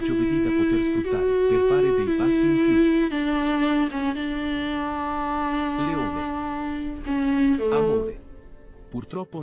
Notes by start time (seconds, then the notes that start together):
0.00 E4
1.04 F#4
2.06 E4
3.10 D4
3.91 C#4
4.15 D4
7.06 C#4
7.58 A3